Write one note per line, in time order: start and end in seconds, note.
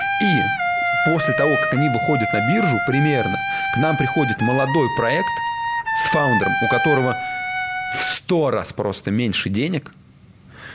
0.00 0.58 G5
0.58 1.16 F5
1.16 1.74 D#5
1.74 2.91 F5
2.91 4.37 G5
4.39 4.67 G#5
4.67 5.83 A#5
5.85 6.41 A5
6.41 6.99 G5
6.99 8.15 F#5